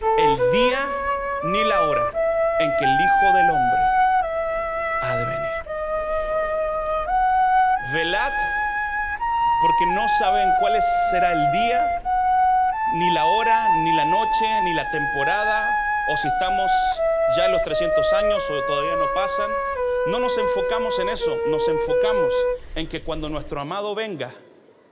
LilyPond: \new Staff \with { instrumentName = "flute" } { \time 4/4 \tempo 4 = 85 a'8 b'8 cis''4 d''4 e''4 | g''4 fis''4 e''2 | dis''2 fis''4 gis''4~ | gis''4 ais''4 gis''8 fis''8 f''4~ |
f''4 fis''4 a''2~ | a''4 gis''2 fis''4 | e''4 dis''4 cis''2 | b'2 ais'4 b'4 | }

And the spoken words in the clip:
el día ni la hora en que el Hijo del Hombre ha de venir. Velad porque no saben cuál será el día, ni la hora, ni la noche, ni la temporada, o si estamos ya en los 300 años o todavía no pasan. No nos enfocamos en eso, nos enfocamos en que cuando nuestro amado venga,